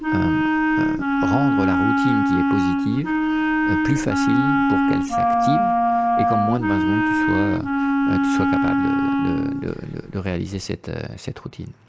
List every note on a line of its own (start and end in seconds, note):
0.00 0.98 D#4
0.98 3.01 C#4
3.02 4.04 D#4
4.06 5.08 C#4
5.08 6.59 A#3
6.59 7.60 D#4
7.61 9.64 C#4